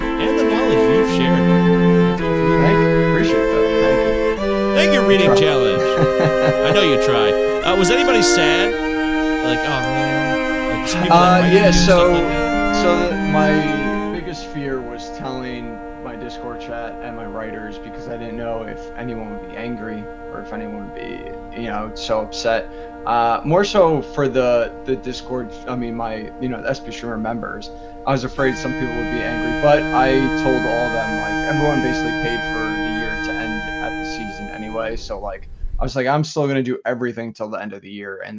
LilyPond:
<<
  \new Staff \with { instrumentName = "violin" } { \time 4/4 \tempo 4 = 55 a'2 b'4 c''4 | d''4 dis''2 f''4 | g''2 gis''4 f''4 | g''4 f''2.~ |
f''1~ | f''1~ | f''2 g''2~ | g''1 | }
  \new Staff \with { instrumentName = "violin" } { \time 4/4 e'4 a'4 gis'4 a'4 | b'4 c''2 ais'4~ | ais'4 c''2 ais'4~ | ais'1~ |
ais'1~ | ais'1~ | ais'1~ | ais'1 | }
  \new Staff \with { instrumentName = "viola" } { \time 4/4 c'2 e'2 | g'2 gis'4 f'4 | dis'2. d'4 | dis'4 d'2.~ |
d'1~ | d'1~ | d'2 dis'2~ | dis'1 | }
  \new Staff \with { instrumentName = "cello" } { \time 4/4 a4 f4 e4 a4 | g4 c'2 d'4 | dis'4 c'4 f4 ais8 gis8 | g8 gis8 ais2.~ |
ais1~ | ais1~ | ais2 dis2~ | dis1 | }
>>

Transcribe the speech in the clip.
and the knowledge you've shared, Michael. So that's all for you. buddy. Thank appreciate that. Thank you. Thank you, Reading Challenge. I know you try. Uh, was anybody sad? They're like, oh man, like people that Uh, yeah, for you and stuff so- like that. So the my biggest fear was telling my Discord chat and my writers because I didn't know if anyone would be angry or if anyone would be, you know, so upset. Uh, more so for the the Discord. I mean, my you know the SP streamer members. I was afraid some people would be angry, but I told all of them like everyone basically paid for the year to end at the season anyway. So like I was like, I'm still gonna do everything till the end of the year, and